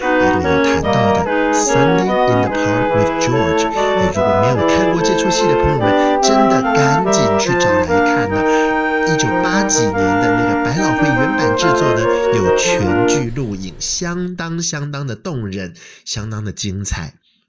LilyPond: <<
  \new Staff \with { instrumentName = "clarinet" } { \time 4/4 \tempo 4 = 145 b'4 cis''4 dis''4 b'4 | cis''4 dis''4 b'2 | cis''4 d''4 e''4 d''4 | c''2 d''4 e''4 |
f''4 e''4 a''4 f''4 | g''1 | f''2 g''2 | f''8 dis''8 cis''4 c''4 ais'4 | }
  \new Staff \with { instrumentName = "flute" } { \time 4/4 fis'4. gis'8 ais'4 gis'4~ | gis'8 fis'4. gis'2 | a'2 b'4 gis'4 | a'2 g'2 |
a'4 ais'4 c''4 ais'4~ | ais'1~ | ais'2. c''4~ | c''4. ais'4 a'8 f'4 | }
  \new Staff \with { instrumentName = "clarinet" } { \time 4/4 dis'4 cis'4 ais4 dis'4 | cis'4 b8 cis'8 dis'4 e'4~ | e'4 fis'4 b4 e'4~ | e'4 f'4 d'4 c'4~ |
c'4 g'4 f'8 dis'8 d'4 | dis'1 | d'2 dis'2 | f'4. fis'4 f'16 dis'16 d'4 | }
  \new Staff \with { instrumentName = "bassoon" } { \time 4/4 b4 ais4 g4 gis4 | ais4 b4 gis4 e4 | a4 gis8 fis8 gis4 e4 | a2 b4 c'4 |
a4 g4 f4 ais4 | dis2~ dis8 f8 g8 dis8 | ais2 dis'8 d'8 c'8 ais8 | a4 ais4 dis8 f8 ais,4 | }
>>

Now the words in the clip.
艾德文有谈到的《Sunday in the Park with George》。哎，如果没有看过这出戏的朋友们，真的赶紧去找来看呢。一九八几年的那个百老汇原版制作呢，有全剧录影，相当相当的动人，相当的精彩。